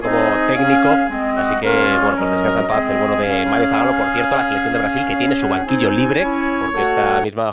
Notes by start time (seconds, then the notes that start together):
0.00 C4 D#4 G#4 D#5
0.52 C#4 F5
1.07 G#3 C4 D#5
1.34 F#4
1.61 A#3 C#4 F4 C#5
1.88 G#3
2.16 F#3 A#4 D#5
2.69 G#3 C4 G#4
3.22 C#3 C#4 F5
5.12 C#4
5.40 F#5
5.63 C4 D#4 G#5
6.17 C#4 E4 C#5
6.72 A3 F#4 F#5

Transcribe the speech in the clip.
como técnico. Así que, bueno, pues descansa en paz el bueno de Mario Zagalo. Por cierto, la selección de Brasil que tiene su banquillo libre, porque esta misma